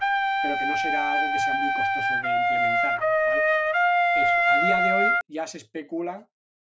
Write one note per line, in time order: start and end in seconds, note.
0.00 2.23 G5
2.23 2.98 F5
3.00 3.73 D#5
3.73 5.21 F5